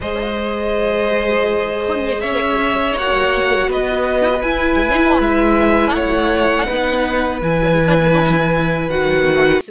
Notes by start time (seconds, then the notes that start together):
0.01 G#3 G#4 C5 D#5
2.21 C#4 C#5 E5
2.95 A#3 F#4 F#5
3.68 B3 B4 D#5
4.42 E4 G#5
5.19 G#3 E5
5.90 A3 C#5 F#5
6.65 B3 D#4 B4
7.41 E3 E4 G#5
8.88 D#3 F#4 F#5